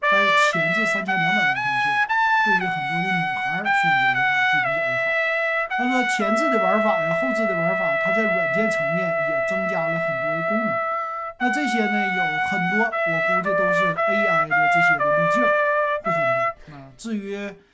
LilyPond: \new Staff \with { instrumentName = "trumpet" } { \time 4/4 \tempo 4 = 116 d''4 e''4 fis''4 gis''4 | a''4 fis''2 g''4 | fis''4 e''2 fis''4 | e''1~ |
e''1~ | e''2 fis''2~ | fis''4 e''4 d''4 e''4 | f''4 d''2 e''4 | }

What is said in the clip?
但是前置三千两百万像素，对于很多的女孩选择的话，会比较的好。他说前置的玩法呀，后置的玩法，它在软件层面也增加了很多的功能。那这些呢，有很多，我估计都是 AI 的这些的滤镜 会很多。那至于